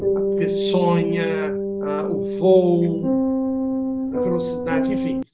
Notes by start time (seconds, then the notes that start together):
0.00 G3
3.02 C4
4.13 B3
4.69 C4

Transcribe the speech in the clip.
a peçonha, a, o voo, a velocidade, enfim,